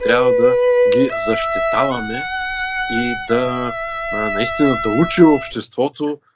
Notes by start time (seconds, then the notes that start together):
0.00 B4
1.09 E5
1.91 F#5
3.28 E5